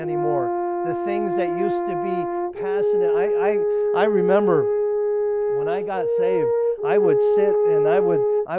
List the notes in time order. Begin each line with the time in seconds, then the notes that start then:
0.00 F4
2.55 G#4
5.93 A#4
6.78 G#4